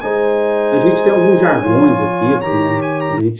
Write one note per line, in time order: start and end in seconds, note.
0.00 1.63 G#3
0.00 1.62 D#4
0.00 1.60 C5
0.00 2.40 G#5
1.60 2.41 F3
1.60 2.43 F4
1.60 3.20 C#5
2.41 3.21 D#3
2.41 3.21 G4
2.41 2.81 A#5
2.81 3.00 G#5
3.00 3.20 A#5